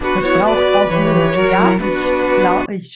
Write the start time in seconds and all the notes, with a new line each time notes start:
0.00 B3 D4 F#4 B4
0.22 E4 C#5
0.43 F#4 B4 D5
0.89 E3 G4 C#5
1.34 F#3 F#4 A#4
1.61 E4
1.78 B3 D4 F#4 B4